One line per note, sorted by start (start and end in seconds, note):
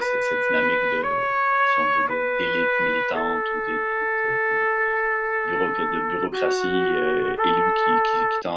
0.00 1.02 B4
1.02 2.08 C#5
2.09 3.14 B4
3.15 6.31 A4
6.33 7.38 F#4
7.38 8.42 A4